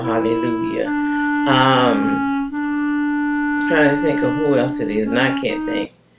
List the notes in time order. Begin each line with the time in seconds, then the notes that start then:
0.00 E4
0.82 D4
1.67 C#4
2.50 D4
5.02 C#4
5.45 D#4